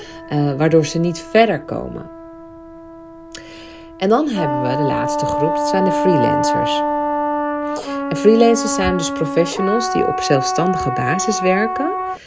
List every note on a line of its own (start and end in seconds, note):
0.00 4.34 E4
4.34 7.81 D4
7.82 9.56 C#4
9.57 12.17 F#4